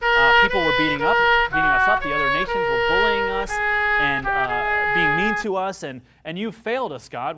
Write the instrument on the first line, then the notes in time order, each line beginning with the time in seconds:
oboe
0.01 A#4
0.49 B4
0.99 A#4
1.51 F#4
2.00 C#5
2.47 A#4
3.48 G#4
4.23 G4
4.48 G#4